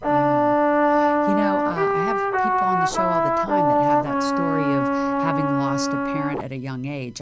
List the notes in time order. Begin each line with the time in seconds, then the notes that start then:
0.03 D4
1.76 G4
2.32 F#4
2.94 E4
3.48 D4
4.04 C#4